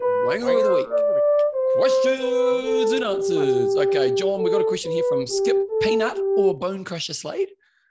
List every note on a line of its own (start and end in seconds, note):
0.00 0.42 B4
0.44 0.88 C5
0.90 1.53 D5
1.53 2.18 C5
2.19 2.63 B4
2.63 3.07 A4
3.08 4.36 G4
4.36 4.79 A4
4.83 5.27 B4
5.29 5.68 G4
5.68 6.12 A4
6.13 6.57 G4